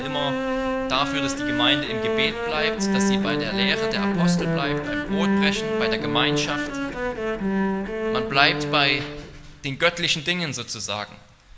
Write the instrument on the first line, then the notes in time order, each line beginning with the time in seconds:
cello
0.00 C4
0.94 C#4
1.37 D4
1.87 A3
2.30 A#3
2.55 A3
2.77 G3
3.23 D3
3.50 G3
3.72 A3
3.94 G3
4.14 F3
4.43 E3
4.62 D3
4.84 D4
5.08 G3
5.54 A3
5.99 D3
6.46 D4
6.69 C#4
6.93 B3
7.16 A3
7.39 G3
7.86 A3
8.30 D3